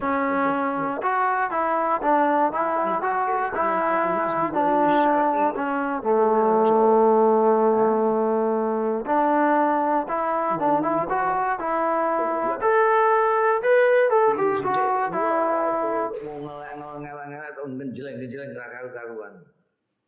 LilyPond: \new Staff \with { instrumentName = "trombone" } { \time 4/4 \tempo 4 = 119 cis'2 fis'4 e'4 | d'4 e'4 fis'4 e'4~ | e'4 d'2 cis'4 | a1~ |
a2 d'2 | e'4 d'8 e'8 fis'4 e'4~ | e'4 a'2 b'4 | a'8 g'8 fis'4 e'2 | }